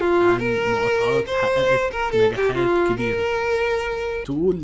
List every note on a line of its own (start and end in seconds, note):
0.00 0.39 F4
0.39 1.24 A#4
1.26 1.91 C5
1.91 2.11 A#4
2.11 2.33 A4
2.36 2.54 G4
2.54 2.97 F4
2.97 4.24 A#4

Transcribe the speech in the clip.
عن مقاطعات حققت نجاحات كبيرة. تقول